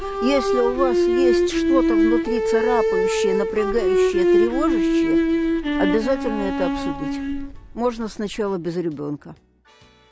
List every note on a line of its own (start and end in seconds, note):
0.00 0.75 G4
0.75 1.50 F4
1.52 2.24 E4
2.24 3.56 A4
3.56 3.75 G4
3.77 4.12 F#4
4.12 4.50 F4
4.51 5.63 E4
5.63 5.99 D4
5.99 7.49 C#4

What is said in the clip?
если у вас есть что-то внутри царапающее, напрягающее, тревожащее, обязательно это обсудить. Можно сначала без ребенка.